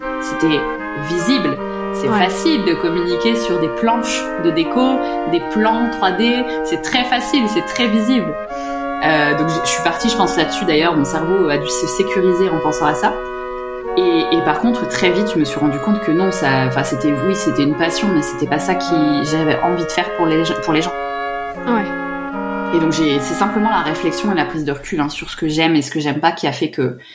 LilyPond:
<<
  \new Staff \with { instrumentName = "flute" } { \time 4/4 \tempo 4 = 78 c''4. d''8 dis''2 | d''4 dis''4 f''4 g''4~ | g''4 gis''4 dis''4 f''4~ | f''4 fis''4 dis''2~ |
dis''2 fis''4 dis''4 | e''4 dis''2 cis''4 | f''4 dis''2 f''4 | cis''4 dis''2 cis''4 | }
  \new Staff \with { instrumentName = "oboe" } { \time 4/4 g'4 gis'4 ais'2~ | ais'4. a'8 ais'2~ | ais'4 c''2 cis''4~ | cis''2 ais'4 b'4~ |
b'2 cis''4 b'4 | cis''2 c''4 gis'4 | cis''2 c''4 cis''4 | gis'4 ais'4 gis'2 | }
  \new Staff \with { instrumentName = "clarinet" } { \time 4/4 dis'4. f'8 g'2 | f'4 dis'4 f'4 dis'4~ | dis'2 gis'2~ | gis'4 cis'4 fis'2~ |
fis'1 | gis'4 ais'4 gis'8. fis'16 f'4 | cis'4 ais'4 gis'2 | cis'2 c'4 f'4 | }
  \new Staff \with { instrumentName = "bassoon" } { \time 4/4 c'8 ais8 gis4 g4. gis8 | ais4 c'4 d'4 dis'4 | dis4 gis2 cis'4 | b4 ais8 gis8 fis4 b4~ |
b2 ais4 b8 ais8 | gis4 fis4 gis4 cis4 | fis8 f8 dis4 gis4 cis4 | f4 g4 gis4 cis4 | }
>>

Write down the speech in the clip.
c'était visible, c'est facile de communiquer sur des planches de déco, des plans 3D, c'est très facile, c'est très visible. donc je suis partie je pense là-dessus d'ailleurs mon cerveau a dû se sécuriser en pensant à ça. Et, et, par contre, très vite, je me suis rendu compte que non, ça, enfin, c'était, oui, c'était une passion, mais c'était pas ça qui j'avais envie de faire pour les, pour les gens. Ouais. Et donc, c'est simplement la réflexion et la prise de recul hein, sur ce que j'aime et ce que j'aime pas qui a fait que